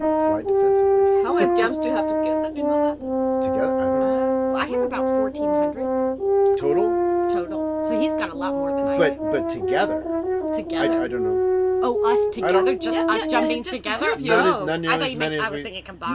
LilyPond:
\new Staff \with { instrumentName = "horn" } { \time 4/4 \tempo 4 = 141 dis'4 g'2 f'4 | dis'2 d'4 c'4~ | c'2. b8 c'8~ | c'8 d'4 c'4 g'4 f'8~ |
f'4. dis'2 cis'8~ | cis'4. dis'8 e'8 fis'8 dis'8 e'8 | fis'8 dis'8 e'4 fis'2 | gis'4 fis'4 e'4 dis'4 | }